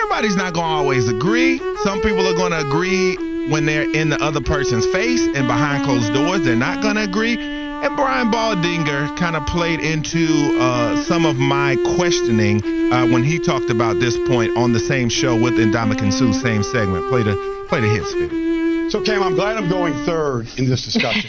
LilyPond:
\new Staff \with { instrumentName = "viola" } { \time 4/4 \tempo 4 = 95 gis'4 fis'4 e'8 fis'16 gis'16 a'4 | gis'8 fis'8 e'2 fis'4 | e'8 d'8 cis'8 d'8 e'8 cis'8 d'4~ | d'1 |
e'4 d'8 e'8 f'2 | e'4 f'2. | e'4 c'4 g'2 | gis'8 g'16 f'16 e'4 fis'4 d'4 | }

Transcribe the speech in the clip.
everybody's not going to always agree. Some people are going to agree when they're in the other person's face and behind closed doors. They're not going to agree. And Brian Baldinger kind of played into uh, some of my questioning uh, when he talked about this point on the same show with Ndamukong Suh, same segment. Play the play the hits, Fitty. So, Cam, I'm glad I'm going third in this discussion.